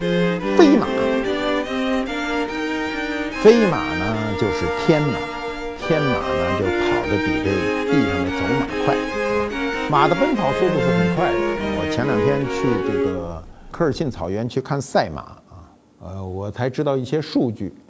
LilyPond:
<<
  \new Staff \with { instrumentName = "violin" } { \time 4/4 \tempo 4 = 145 c''4 b'4 c''4 d''4 | dis''4 f''4 g''2 | gis''4 g''4 f''2~ | f''2 g''4 dis''4 |
f''4 g''4 gis''4 f''4 | fis''4 gis''2 fis''4 | f''4 dis''4 f''4 cis''4 | dis''4 b'4 ais'4 gis'4 | }
  \new Staff \with { instrumentName = "violin" } { \time 4/4 gis'4 g'2.~ | g'4 ais'2. | c''4 ais'2.~ | ais'2 d''4 c''4 |
ais'2 gis'2 | ais'4 gis'4 c''4 ais'4 | gis'8 ais'8 c''2 ais'4~ | ais'4 gis'4 fis'2 | }
  \new Staff \with { instrumentName = "viola" } { \time 4/4 f'8 dis'8 d'4 c'4 d'4 | c'4 d'4 dis'2~ | dis'2 d'2~ | d'2 g'2 |
f'4 dis'2 cis'8 c'16 cis'16~ | cis'4 dis'4 gis'4 cis'8 dis'8 | f'8 fis'8 gis'4 a'4 f'4 | dis'2 cis'2 | }
  \new Staff \with { instrumentName = "cello" } { \time 4/4 f4 g4 a4 b4 | c'4 ais4 dis'4 d'4 | c'8 d'8 dis'4 ais2~ | ais2 b4 c'4 |
d'4 dis'4 c'4 cis'4 | ais4 c'4 gis4 ais8 c'8 | cis'4 gis8 fis8 f4 ais8 gis8 | g8 dis8 gis4 ais8 b8 cis'4 | }
>>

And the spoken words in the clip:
飞马，飞马呢就是天马，天马呢就跑得比这地上的走马快啊。马的奔跑速度是很快的啊。我前两天去这个科尔沁草原去看赛马啊，呃，我才知道一些数据，